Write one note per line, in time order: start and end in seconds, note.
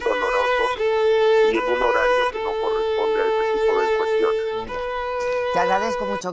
0.00 0.76 B4
0.78 1.54 A4
1.54 2.32 B4
2.32 4.66 A4
4.68 6.21 B4